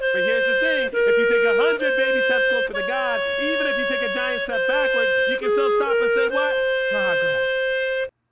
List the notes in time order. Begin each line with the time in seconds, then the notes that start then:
0.00 C5
0.92 A#4
1.79 C5
2.72 C#5
4.50 C5
5.40 G#4
5.85 A#4
6.30 C5